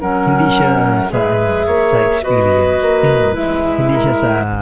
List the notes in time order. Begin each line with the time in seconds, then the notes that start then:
0.00 F#3 C#4 A#4 F#5
1.09 G#3 G#4 B4 E5
1.66 A#3 C#5
2.22 B3 F#4 B4 D#5
2.81 A#3
3.32 G#3 E4 E5
3.93 A#4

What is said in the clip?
hindi siya sa ano eh, sa experience. Mm. Hindi siya sa